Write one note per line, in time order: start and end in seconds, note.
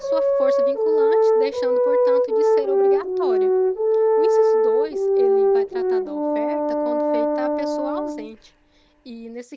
0.00 0.75 C#5
0.75 1.51 A4
1.52 2.28 B4
2.28 2.63 A4
2.63 3.01 G4
3.02 3.75 F#4
3.75 4.89 A4
4.91 5.67 G4
5.71 6.04 F#4
6.04 8.32 D4